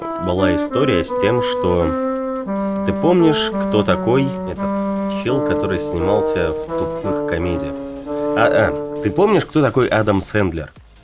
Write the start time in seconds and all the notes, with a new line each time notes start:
0.00 E4
0.36 D4
0.69 C4
1.07 B3
1.78 C4
2.45 G3
3.17 A3
3.51 G3
3.85 F#3
4.56 G3
5.25 D3
5.97 D#3
6.67 E3
7.01 D3
7.37 C#3
8.04 D3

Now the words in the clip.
была история с тем, что ты помнишь, кто такой этот чел, который снимался в тупых комедиях? А, а, ты помнишь, кто такой Адам Сэндлер?